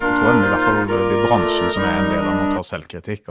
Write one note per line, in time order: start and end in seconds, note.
0.00 0.86 A#2
0.00 0.43 D4
0.00 0.86 F4
0.00 0.41 A#4
0.41 0.86 D#4
0.41 0.84 C5
0.86 1.30 A#3
0.86 1.73 F4
0.86 2.59 A#4
0.86 1.71 D5
1.33 1.74 A3
1.71 2.59 G3
1.71 2.18 D#4
1.71 2.58 D#5
2.18 2.59 D4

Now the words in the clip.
tror jeg i hvert fall i bransjen som er en del av, må ta selvkritikk.